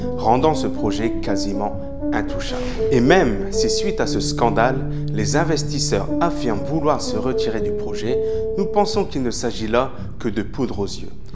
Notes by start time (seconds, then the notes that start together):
0.00 B3
0.50 C4
0.75 D4
0.98 E4
1.26 D4
1.52 C#4
2.00 D4
2.26 C#4
2.48 B3
2.76 A3
3.04 G3
3.52 A3
4.01 D3
6.07 D4
6.55 C#4
7.05 B3
7.30 A3
7.53 G#3
8.07 A3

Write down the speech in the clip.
rendant ce projet quasiment intouchable. Et même si suite à ce scandale, les investisseurs affirment vouloir se retirer du projet, nous pensons qu'il ne s'agit là que de poudre aux yeux